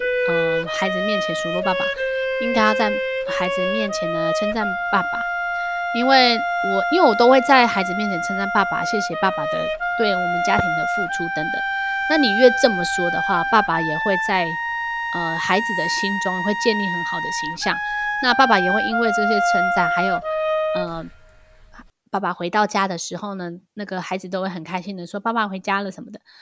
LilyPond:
\new Staff \with { instrumentName = "clarinet" } { \time 4/4 \tempo 4 = 92 b'4 dis''4. cis''8 c''4~ | c''4 cis''4 dis''4 f''4~ | f''1~ | f''2 dis''4 f''4~ |
f''4 g''2.~ | g''4 a''4 ais''2~ | ais''2. gis''4 | g''4 f''2 dis''4 | }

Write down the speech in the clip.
呃孩子面前数落爸爸，应该要在孩子面前呢称赞爸爸，因为我因为我都会在孩子面前称赞爸爸，谢谢爸爸的。对我们家庭的付出等等，那你越这么说的话，爸爸也会在呃孩子的心中会建立很好的形象。那爸爸也会因为这些称赞，还有呃爸爸回到家的时候呢，那个孩子都会很开心的说爸爸回家了什么的。